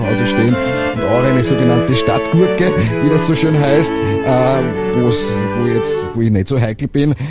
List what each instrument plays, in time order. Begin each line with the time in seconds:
0.00 cello G3, viola D4, violin B4 G5
0.48 cello A3, viola C4, violin C5 F5
0.72 viola D4
0.93 cello G#3, viola E4, violin B4 E5
1.41 cello E3, violin G#4 D5
1.89 cello A3, violin A4 C#5
2.35 cello F#3, viola A3, violin D5
2.59 cello D3, violin F#4 C#5
2.85 cello E3, viola E4, violin G#4 B4
3.08 viola D4
3.29 cello A2, viola C#4, violin E4 A4
4.27 cello D3, viola D4, violin F#4
4.51 cello E3, violin G4
4.72 cello F#3, violin A4
5.00 cello D3
5.19 cello G3, violin B4
5.46 violin G4
5.68 cello D3, violin A4
5.92 violin F#4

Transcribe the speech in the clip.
Hause stehen und auch eine sogenannte Stadtgurke, wie das so schön heißt, äh, wo's, wo jetzt, wo ich nicht so heikel bin.